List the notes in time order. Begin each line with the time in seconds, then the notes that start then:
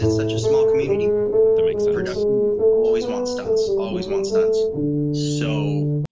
0.00 A2
0.42 A3
0.87 G#3
1.31 A3
1.72 G#3
1.95 F#3
2.14 G#3
2.59 A3
3.00 B3
3.45 A3
3.67 G3
3.92 F#3
4.08 G3
4.29 A3
4.74 D3